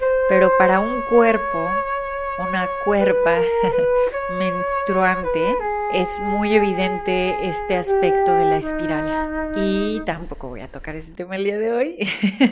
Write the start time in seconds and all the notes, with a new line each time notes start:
0.00 C5
0.71 C#5
2.98 B4
3.35 A#4
3.72 B4
4.11 C#5
5.23 B4
5.59 G#4
7.85 G4
8.60 D#4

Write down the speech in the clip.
pero para un cuerpo, una cuerpa menstruante, es muy evidente este aspecto de la espiral. Y tampoco voy a tocar ese tema el día de hoy.